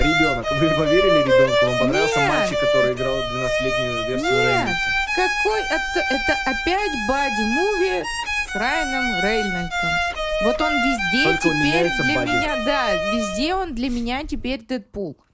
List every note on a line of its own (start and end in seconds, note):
0.00 0.41 F5
0.43 0.85 D#5
0.85 1.27 D5
1.27 1.47 C5
1.47 1.67 D5
1.67 1.89 D#5
1.92 2.11 G5
2.11 2.29 F5
2.29 2.50 D#5
2.51 2.93 D5
2.96 4.22 D#5
4.22 4.65 F5
4.66 5.07 G5
5.07 5.49 G#5
5.50 6.77 G5
6.77 8.03 G#5
8.03 8.24 A#5
8.26 8.47 G#5
8.47 9.70 F#5
9.70 10.12 F5
10.15 10.57 D#5
10.59 10.98 F5
10.98 11.40 G5
11.40 11.82 G#5
11.83 12.25 G5
12.26 12.47 F5
12.48 13.53 D#5